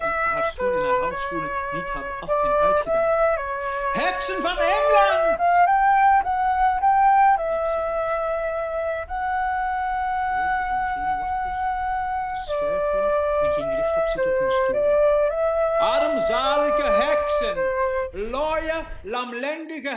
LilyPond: \new Staff \with { instrumentName = "flute" } { \time 4/4 \tempo 4 = 106 e''4 b'4 cis''2 | d''4 e''4 cis''2 | d''4 e''8 f''8 g''4 fis''4 | g''4 e''2. |
fis''1~ | fis''2 d''2 | e''4 c''4 d''4 e''4~ | e''4 d''2 c''4 | }